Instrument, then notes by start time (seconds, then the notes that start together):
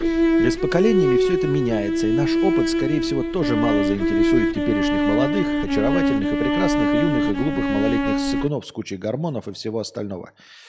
viola
0.01 E4
0.57 F#4
1.70 E4
3.40 D4
3.99 E4
4.54 D4
5.67 C#4
6.21 D4
7.34 C#4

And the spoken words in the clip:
И с поколениями все это меняется, и наш опыт, скорее всего, тоже мало заинтересует теперешних молодых, очаровательных и прекрасных, юных и глупых малолетних ссыкунов с кучей гормонов и всего остального.